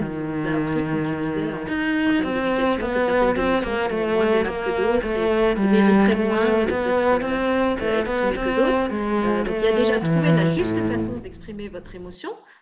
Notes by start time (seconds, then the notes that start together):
0.00 D#3
1.68 D#4
2.23 C4
2.81 B3
3.36 C4
3.63 A#3
3.90 A3
4.45 A#3
5.03 A3
5.56 G3
6.12 A3
6.69 B3
7.21 C4
7.79 A3
8.06 B3
8.36 C4
8.90 G#3
9.47 A3
10.01 E3
10.57 A2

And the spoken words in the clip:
nous a appris, comme tu disais, en, termes d'éducation, que certaines émotions sont moins aimables que d'autres et, mériteraient moins d'être euh, euh, exprimées que d'autres. donc il y a déjà trouvé la juste façon d'exprimer votre émotion.